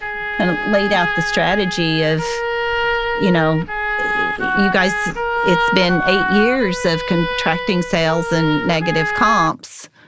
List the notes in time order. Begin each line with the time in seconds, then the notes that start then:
0.00 G#4
2.17 A#4
3.67 G#4
4.39 F#4
4.76 G#4
5.15 A#4
5.87 F#4
6.59 B4
8.05 A#4
8.80 G#4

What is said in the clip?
kind of laid out the strategy of, you know, you guys it's been eight years of contracting sales and negative comps.